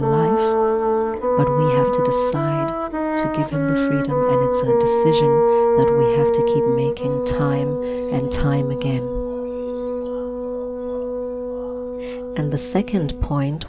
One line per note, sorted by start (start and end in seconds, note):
0.00 1.15 A3
1.20 2.32 B3
2.32 2.90 E4
2.92 3.49 D#4
3.50 4.08 C#4
4.08 4.65 B3
4.65 6.94 A#3
6.94 13.29 B3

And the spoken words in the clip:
life, but we have to decide to give Him the freedom, and it's a decision that we have to keep making time and time again. And the second point,